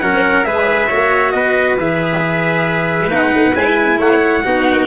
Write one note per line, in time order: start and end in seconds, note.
0.00 0.45 F#3
0.00 0.44 C#4
0.00 0.47 A#4
0.00 0.44 F#5
0.44 0.89 G#3
0.44 0.88 G#4
0.44 0.88 B4
0.44 1.31 E5
0.88 1.33 A#3
0.88 1.78 F#4
0.88 1.32 C#5
1.31 1.77 B3
1.31 3.98 B4
1.31 1.75 D#5
1.77 3.10 E3
1.77 3.08 G#4
1.77 3.12 E5
3.08 3.33 B3
3.08 3.52 D#4
3.08 3.55 F#5
3.34 3.45 A3
3.45 3.55 B3
3.54 3.99 G#3
3.54 4.42 E4
3.54 3.99 G#5
3.98 4.43 A3
3.98 4.42 C#5
3.98 4.85 F#5
4.44 4.85 B3
4.44 4.85 D#4
4.44 4.85 F#4